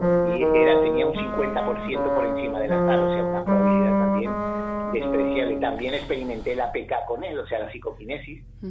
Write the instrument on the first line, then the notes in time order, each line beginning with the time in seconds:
bassoon
0.00 F3
0.38 D#3
1.14 G#3
1.92 C#3
2.67 F3
3.45 G3
4.23 G#3
4.97 C#3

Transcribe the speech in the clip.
y era tenía un 50% por encima del azar, o sea, una probabilidad también despreciable. También experimenté la PK con él, o sea, la psicoquinesis.